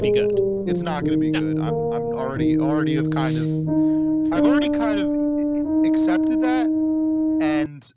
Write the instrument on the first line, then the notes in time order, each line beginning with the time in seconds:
tuba
0.00 G#3
0.33 G3
0.65 F3
1.01 D#3
1.66 A#3
2.35 D#3
3.66 D#4
4.35 D4
5.65 D#4